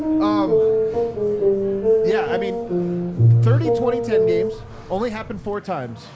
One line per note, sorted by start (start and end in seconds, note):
0.00 0.45 D#4
0.47 0.92 A3
0.93 1.15 A#3
1.15 1.37 G#3
1.39 1.82 G3
1.82 2.27 A3
2.27 2.68 A#3
2.68 3.14 F3
3.17 3.62 A#2
3.64 4.08 A#3
4.08 4.53 A3